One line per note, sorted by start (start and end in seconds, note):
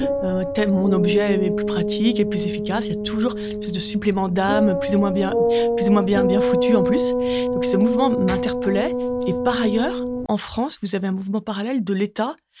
0.00 0.82 C#4
0.82 4.48 G#3
4.48 5.29 C#4
5.29 6.11 A#3
6.14 10.25 B3